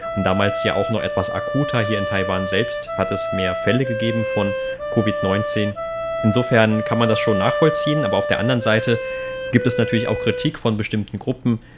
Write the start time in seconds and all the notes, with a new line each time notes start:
0.00 E5
0.95 D5
2.86 E5
3.81 C5
4.77 D5
5.74 E5
6.69 D5
8.58 C5
9.54 B4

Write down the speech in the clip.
Und damals ja auch noch etwas akuter. Hier in Taiwan selbst hat es mehr Fälle gegeben von Covid-19. Insofern kann man das schon nachvollziehen, aber auf der anderen Seite gibt es natürlich auch Kritik von bestimmten Gruppen,